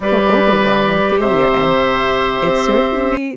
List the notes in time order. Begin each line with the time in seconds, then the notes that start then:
0.00 G3 G4 B4 D5
1.20 C3 C5 E5
2.43 C4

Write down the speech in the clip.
for overwhelm and failure. And it certainly